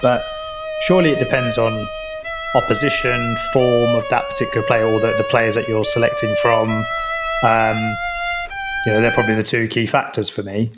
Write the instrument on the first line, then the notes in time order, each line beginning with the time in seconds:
violin
0.00 D#5
2.23 E5
3.59 D5
4.01 C#5
5.82 D5
6.67 E5
7.58 F5
8.50 G5